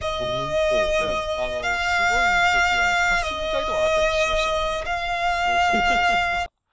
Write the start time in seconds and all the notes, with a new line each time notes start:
0.01 D#5
1.62 F5
3.22 D#5
4.85 F5